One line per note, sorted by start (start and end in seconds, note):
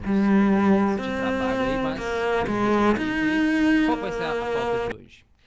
0.05 0.97 G3
0.97 1.96 C4
1.97 2.46 A#3
2.46 2.96 G#3
2.97 3.92 D#4
3.92 4.90 A#3